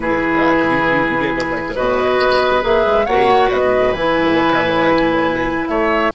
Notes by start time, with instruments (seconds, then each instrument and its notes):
0.00 bassoon E3, clarinet E4, oboe G#4, flute B4
1.75 bassoon B2, clarinet F#4, oboe B4, flute D#5
2.19 bassoon B3
2.61 bassoon A#3, clarinet G#4, flute E5
2.86 bassoon G#3
3.05 bassoon A#3, clarinet F#4, oboe C#5, flute F#5
3.49 bassoon B3, oboe B4, flute D#5
3.93 bassoon E3, clarinet E4, flute G#5
5.67 bassoon A3, oboe C#5, flute E5